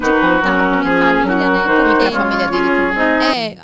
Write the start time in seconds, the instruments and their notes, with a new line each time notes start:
0.00 bassoon D#3, clarinet D#4, oboe F#4, flute B4
0.21 bassoon F3
0.41 bassoon F#3, clarinet C#4, flute A#4
0.84 bassoon F3, oboe G#4, flute G#4
1.22 bassoon F#3, oboe F#4, flute A#4
1.66 bassoon D#3, clarinet D#4, flute C5
2.10 bassoon C#3, clarinet G#3, oboe F4, flute C#5
2.49 bassoon C#4, clarinet F4, oboe G#4
2.94 bassoon C4, clarinet D#4, flute D#5